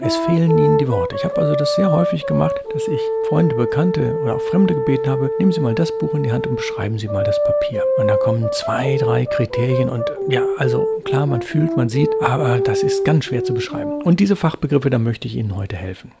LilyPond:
\new Staff \with { instrumentName = "horn" } { \time 4/4 \tempo 4 = 136 e'4 a'4 b'8 cis''8 d''4~ | d''4 cis''4 a'2~ | a'1~ | a'1 |
d''4. c''4. d''8 e''8 | a'4 d''8 b'8 c''8 d''8 g'4 | a'4 g'8 f'8 e'4 a'4 | g'2 fis'4 d'4 | }